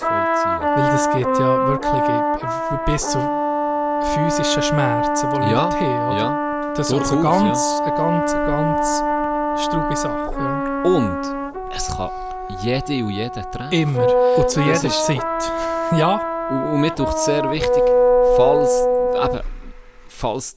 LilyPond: \new Staff \with { instrumentName = "trombone" } { \time 4/4 \tempo 4 = 99 e'4 d'4 c'4 d'4 | e'4 d'2.~ | d'2.~ d'8 cis'8 | d'1~ |
d'4 cis'2 fis'4~ | fis'2. b4 | cis'8 dis'8 e'2. | dis'4 b2. | }